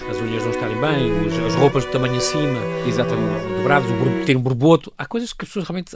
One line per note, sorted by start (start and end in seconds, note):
0.00 0.85 B3
0.00 0.84 D#4
0.00 0.84 F#4
0.00 1.29 B4
0.84 1.72 E3
0.84 1.69 E4
0.84 1.27 G#4
1.29 1.71 A#4
1.29 1.72 C#5
1.69 2.58 B3
1.69 2.55 F#4
1.69 3.42 B4
1.69 2.57 D5
2.56 3.44 E3
2.56 3.41 G4
2.56 4.28 C#5
3.42 4.28 F#3
3.42 3.84 F#4
3.42 4.28 A#4
3.86 4.28 E4